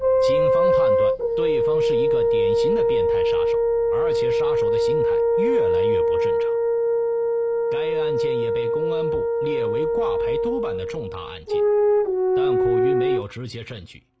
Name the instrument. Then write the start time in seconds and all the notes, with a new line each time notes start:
horn
0.00 C5
1.19 A#4
11.47 G#4
12.05 F#4